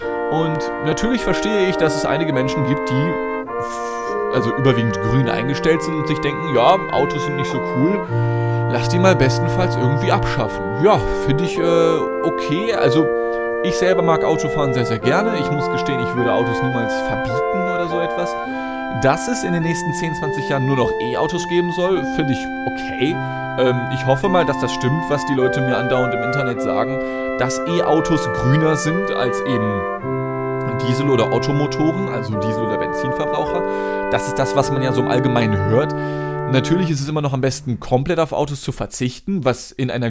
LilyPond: <<
  \new Staff \with { instrumentName = "trumpet" } { \time 4/4 \tempo 4 = 52 ais'2 c''4 d''4~ | d''4 c''2 ais'4~ | ais'2 c''4 d''4 | e''4 f''4 g''4 f''8 g''8~ |
g''4 a''2 g''4~ | g''4 a''4 g''8 f''8 e''4 | d''2 c''2 | d''4 b'4 a'2 | }
  \new Staff \with { instrumentName = "horn" } { \time 4/4 f'4 g'4 a'4 ais'4~ | ais'2 a'4 f'4~ | f'4 g'4. f'4. | g'4 a'4 ais'8 c''4 d''8 |
c''1~ | c''2 d''4 c''4~ | c''4 b'4 g'2 | a'4. g'4. fis'4 | }
  \new Staff \with { instrumentName = "trombone" } { \time 4/4 d'4 dis'2 f'4 | g'2 f'8 dis'8 d'4~ | d'2 c'4 ais4~ | ais4 c'8 f'4 e'8 f'4 |
e'4 f'2. | e'4 f'4 g'2 | a'4 g'8 f'8 e'2 | d'1 | }
  \new Staff \with { instrumentName = "tuba" } { \time 4/4 ais4 dis'8 d'8 c'4 ais8 gis8 | g8 f8 dis4 f4 ais,4~ | ais,4 g4 a4 ais4 | g4 f4 c'4 a8 ais8 |
c'4 f8 g8 a8 f8 c'4 | c4 c'4 b4 c'4 | f4 g4 c2 | fis4 g4 d2 | }
>>